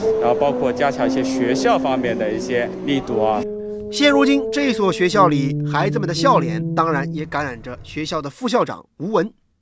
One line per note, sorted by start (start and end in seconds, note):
0.00 0.46 A3
0.46 0.97 B3
0.98 2.01 C4
2.01 3.05 F#3
3.08 4.09 G#3
4.09 5.12 A3
5.12 6.15 D3
6.15 7.18 E3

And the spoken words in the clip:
然后包括加强一些学校方面的一些力度啊。现如今，这所学校里孩子们的笑脸，当然也感染着学校的副校长吴文。